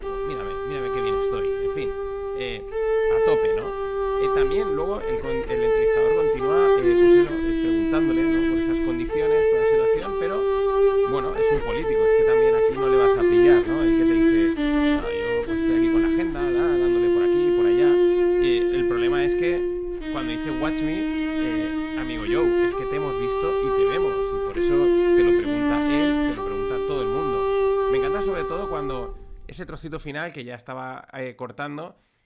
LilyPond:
\new Staff \with { instrumentName = "viola" } { \time 4/4 \tempo 4 = 66 g'2. a'4 | g'4. a'16 ais'16 a'4 g'8 f'8 | e'2 a'4 g'4~ | g'8 a'16 ais'16 a'4 g'8 f'8 e'4 |
d'8 ais'8 e'4 f'2~ | f'2 dis'2~ | dis'8 f'8 g'2 f'4 | d'4 g'2. | }